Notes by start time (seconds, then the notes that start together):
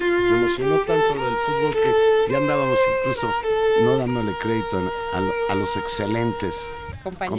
0.00 F4
0.61 G4
0.86 A4
1.16 A#4
1.73 A4
2.29 C5
3.15 A#4
3.43 A4
4.06 A#4